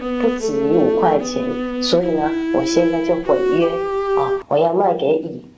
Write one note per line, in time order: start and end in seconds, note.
0.00 0.40 B3
0.40 1.20 A3
1.20 1.99 B3
2.03 3.23 E4
3.25 3.60 F#4
3.60 4.40 G4